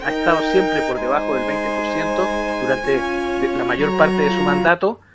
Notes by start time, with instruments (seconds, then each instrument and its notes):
0.00 horn D#4, cello D#4, viola A#4, violin G5
0.95 cello G#3, viola C5, violin G#5
2.82 cello C#4, horn F4, viola C#5
3.77 cello F#3, horn F#4, violin A#5
4.25 horn F4